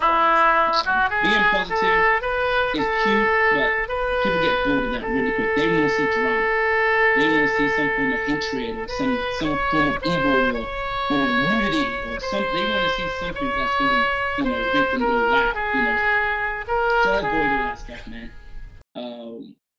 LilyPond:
\new Staff \with { instrumentName = "oboe" } { \time 4/4 \tempo 4 = 108 e'4. fis'8 gis'4 a'4 | b'4 a'2 b'4~ | b'4 a'2.~ | a'1 |
b'4 cis''4 c''4 cis''4~ | cis''2 c''2 | cis''2 c''4 ais'4 | gis'2 ais'4 gis'4 | }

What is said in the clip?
Facts. Being positive is cute, but people get bored of that really quick. They want to see drama. They want to see some form of hatred or some some form of evil or you know nudity or some. They want to see something that's gonna you know make them go wow. You know. So I avoid all that stuff, man. Um,